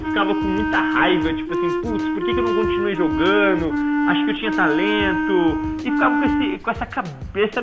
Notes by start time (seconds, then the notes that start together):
0.00 D#4
1.47 F4
1.83 D#4
2.18 F4
2.91 D#4
3.65 D4
4.40 D#4
5.83 D4